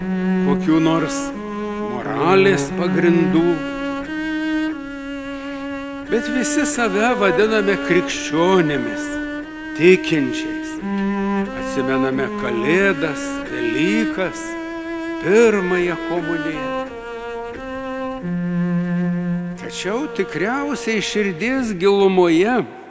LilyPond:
\new Staff \with { instrumentName = "cello" } { \time 4/4 \tempo 4 = 89 fis4 cis'4 gis4 cis4 | fis4 cis'4 dis'4 cis'4~ | cis'4 d'4 cis'8 b8 cis'4 | d'2 dis'2 |
g4 c'4 gis4 cis'4 | dis'4 e'2 f'8 e'8 | d'8 c'8 ais4 c'4 f4~ | f4 ais2. | }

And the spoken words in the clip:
kokiu nors moralės pagrindų. Bet visi save vadiname krikščionėmis, tikinčiais. Atsimename Kalėdas, Velykas, pirmąją komuniją. Tačiau tikriausiai širdies gilumoje